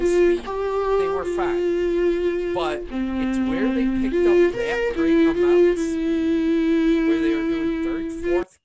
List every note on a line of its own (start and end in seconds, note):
0.00 0.38 F4
0.45 1.22 G4
1.22 2.87 F4
2.90 4.12 C4
4.12 4.53 F4
4.53 4.94 A#4
4.95 5.35 E4
5.35 5.76 F4
5.76 8.23 E4
8.23 8.43 F4